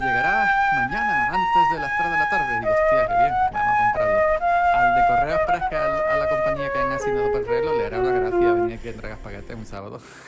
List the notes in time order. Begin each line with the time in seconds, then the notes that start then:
0.00 G5
0.88 G#5
1.32 A#5
1.76 G#5
2.63 D#5
3.07 F5
3.27 F#5
3.53 G#5
3.94 D#5
4.39 F5
5.28 D#5
5.46 F5
5.58 F#5
5.70 D#5
6.56 C#5
7.00 G#4
7.46 A#4
7.90 F#4
8.30 F4